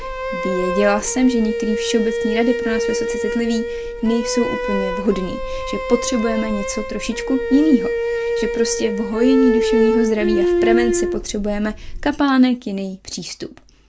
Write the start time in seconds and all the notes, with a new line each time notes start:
0.00 C5
1.03 A#4
4.04 B4
5.09 C5
7.11 A#4
9.13 A4
10.18 F4